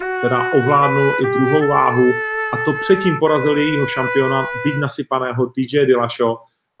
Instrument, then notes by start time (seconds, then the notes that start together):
trumpet
0.00 F#4
0.81 B4
1.22 G4
1.60 A4
3.25 B4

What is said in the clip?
teda ovládnul i druhou váhu a to předtím porazil jejího šampiona, byť nasypaného TJ Dillashaw,